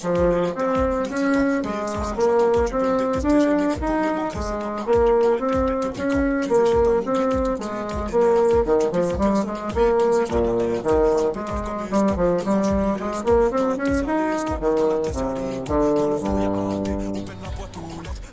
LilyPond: \new Staff \with { instrumentName = "bassoon" } { \time 4/4 \tempo 4 = 111 f4 c'4 cis'4 gis4 | ais4 c'4 d'4 dis'4 | gis4 ais4 c'4 cis'4 | ais4 c'4 gis4 ais4 |
dis8 f8 g8 gis8 ais4 ais,4 | dis4 gis4 g8 f8 g4 | gis8 ais8 c'8 cis'8 dis'4 dis4 | c4 d4 g,2 | }